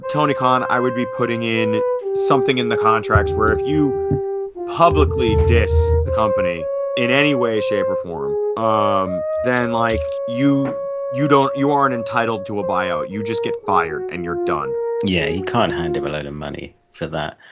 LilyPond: \new Staff \with { instrumentName = "horn" } { \time 4/4 \tempo 4 = 119 c''2. b'4 | g'4 gis'4 g'2~ | g'4 f'8 g'8 a'4 ais'4 | c''4 cis''2 c''4 |
gis'4 cis''4 dis''4 cis''4~ | cis''1~ | cis''4 c''4 ais'4 gis'8 fis'8 | f'4 ais'4 gis'8 fis'8 f'4 | }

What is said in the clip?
Tony Khan, I would be putting in something in the contracts where if you publicly diss the company in any way, shape, or form, um, then like you you don't you aren't entitled to a buyout. You just get fired and you're done. Yeah, you can't hand him a load of money for that.